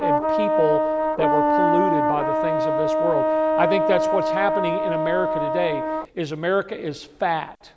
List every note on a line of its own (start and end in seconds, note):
0.00 0.21 D4
0.21 1.18 D#4
1.20 2.17 D4
2.18 6.05 D#4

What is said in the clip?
and people that were polluted by the things of this world. I think that's what's happening in America today is America is fat.